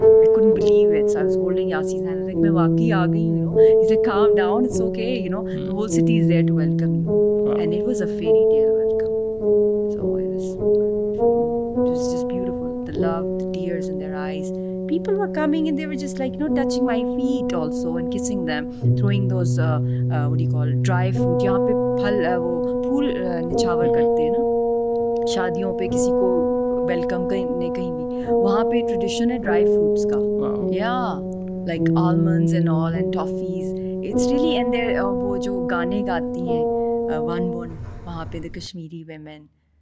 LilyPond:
\new Staff \with { instrumentName = "tuba" } { \time 4/4 \tempo 4 = 51 a8 gis8 fis4 e4 a8 gis8 | fis4 e4 gis4 a4 | gis8 fis8 gis8 ais8 b4 fis4~ | fis2 b2 |
b,2 b2 | ais2 b2 | ais4 gis4 fis4 e4 | fis4 b2 ais4 | }